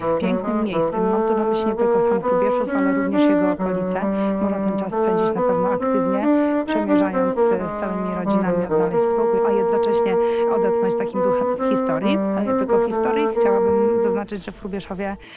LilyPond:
\new Staff \with { instrumentName = "bassoon" } { \time 4/4 \tempo 4 = 135 e8 fis8 gis8 e8 a2 | ais4 b4 cis'4 d'4 | fis4 g2 a4 | b4 c'4 d'4 dis'8 d'8 |
c'8 ais8 gis4. g8 f8 dis8 | ais1~ | ais4 b4 c'4 g4 | c'8 ais8 a4 ais2 | }